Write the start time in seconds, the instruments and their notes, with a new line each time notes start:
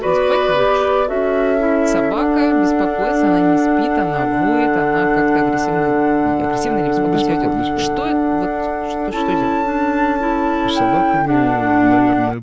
0.00 bassoon B3, clarinet F#4, oboe B4, flute D5
0.55 clarinet G4
1.06 bassoon C#4, clarinet F#4, oboe A4, flute E5
1.58 clarinet E4
2.14 bassoon D4, clarinet D4, flute F#5
4.30 bassoon D3
8.06 bassoon D4
9.10 bassoon C#4, clarinet E4, flute A5
9.64 clarinet D4
10.19 clarinet E4
10.74 flute G5
11.25 clarinet D4, bassoon D4, flute F#5